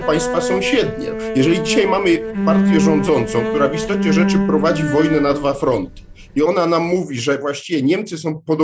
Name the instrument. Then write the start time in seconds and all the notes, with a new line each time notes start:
cello
0.00 B3
0.80 A3
2.33 G3
3.10 A3
3.88 G3
4.65 D4